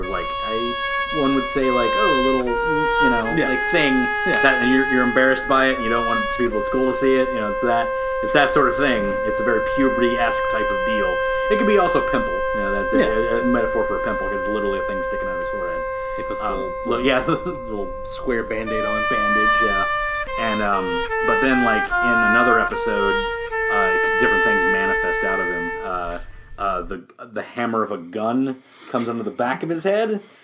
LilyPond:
\new Staff \with { instrumentName = "oboe" } { \time 4/4 \tempo 4 = 74 cis''2 c''4 ais'4 | gis'2. cis''4 | c''1~ | c''1~ |
c''1~ | c''2. d''4~ | d''4 c''8 ais'8 a'8 g'8 f'4 | ais'4 a'2. | }